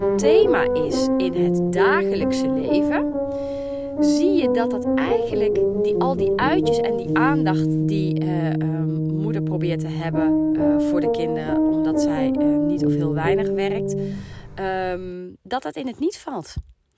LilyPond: \new Staff \with { instrumentName = "tuba" } { \time 4/4 \tempo 4 = 136 g8 a8 b4 c'4 f4 | g4 c'4 d'4 cis'4~ | cis'4 d'4 b4 c'8 ais8 | gis8 g8 gis8 f8 g8 dis8 ais4 |
dis1~ | dis2. dis'4 | d'4 ais4 dis'4 d'8 c'8 | d'4 d4 g2 | }